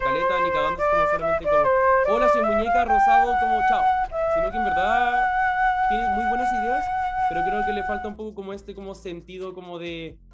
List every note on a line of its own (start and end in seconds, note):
0.00 0.78 C5
0.78 1.18 D5
1.20 1.40 E5
1.44 1.63 D5
1.63 2.04 C5
2.05 2.43 D5
2.43 2.63 E5
2.65 2.85 F5
2.87 3.25 G5
3.25 4.06 F#5
4.11 4.50 E5
4.50 8.16 F#5